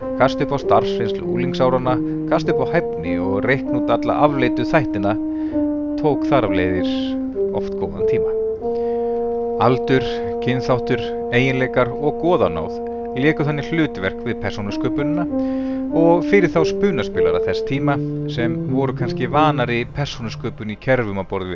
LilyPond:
\new Staff \with { instrumentName = "tuba" } { \time 4/4 \tempo 4 = 98 c'4 g4 f4 dis4 | ais4 c'4 d'4 dis'4~ | dis'4 d'4 dis'8 d'8 c'4 | g4 a4 ais2~ |
ais1~ | ais1 | dis'8 d'8 c'4 d'4 g4 | a4 d4 e8 c8 f8 d8 | }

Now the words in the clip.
kasta upp á starfsreynslu úlingsárana, kasta upp á hæfni og reikn út alla afleitu þættina, tók þar af leiðir oft góðan tíma. Aldur, kynþáttur, eiginleikar og goðanáð leku þannig hlutverk við persónusköpununa og fyrir þá spunaspilara þess tíma sem voru kannski vanari persónusköpun í kerfum að borðu